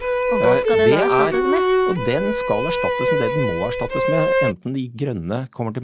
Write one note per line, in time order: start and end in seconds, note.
0.00 0.64 B4
0.64 0.96 A4
0.98 1.30 G4
1.31 1.95 F#4
1.95 3.89 B4
3.89 4.52 C5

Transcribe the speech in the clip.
Og hva skal den da erstattes med? og Den skal erstattes med det den må erstattes med, enten De grønne kommer til